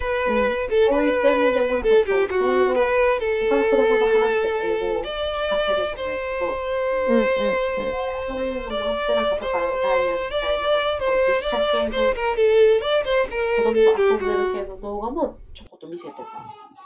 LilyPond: \new Staff \with { instrumentName = "violin" } { \time 4/4 \tempo 4 = 131 b'4. a'8 b'2 | a'8 g'8 fis'4 b'4 a'4~ | a'2. d''4~ | d''4 c''2.~ |
c''2. d''4~ | d''8 c''2 d''4. | c''4 d''4 c''8 ais'8 a'4 | d''8 c''8 ais'4 a'8 g'8 fis'4 | }